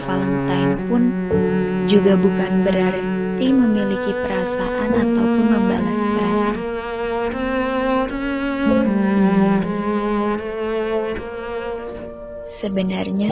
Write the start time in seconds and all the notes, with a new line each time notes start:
0.00 C#3
0.77 F#3
3.47 B3
5.01 A#3
5.78 G#3
6.55 A#3
7.32 C4
8.09 C#4
8.85 G3
9.63 G#3
10.38 A3
11.17 A#3